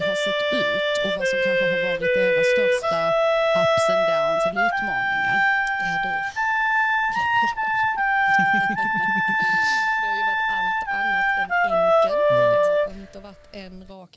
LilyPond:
\new Staff \with { instrumentName = "clarinet" } { \time 4/4 \tempo 4 = 149 d''2. c''4~ | c''4 b'2 e''4~ | e''2.~ e''16 f''8 g''16~ | g''2.~ g''8. a''16~ |
a''4.~ a''16 ais''4 a''4 g''16~ | g''4.~ g''16 a''2~ a''16~ | a''2. g''4~ | g''8 f''8 e''4 d''2 | }